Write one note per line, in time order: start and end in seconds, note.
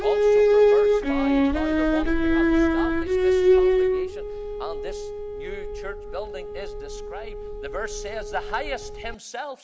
0.00 1.02 G#4
1.03 1.53 C#4
1.53 2.04 D#4
2.05 3.06 E4
3.06 4.07 F#4
4.07 9.14 G#4